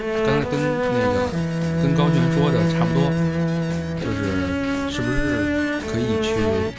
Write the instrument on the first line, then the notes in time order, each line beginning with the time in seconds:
cello
0.00 A3
0.42 B3
1.31 E3
4.04 C#4
4.92 D4
5.82 A3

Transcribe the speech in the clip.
刚才跟那个跟高璇说的差不多，就是是不是可以去